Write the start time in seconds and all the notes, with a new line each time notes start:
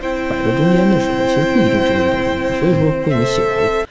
0.00 C4 E4 C5 G5
3.09 A4 E5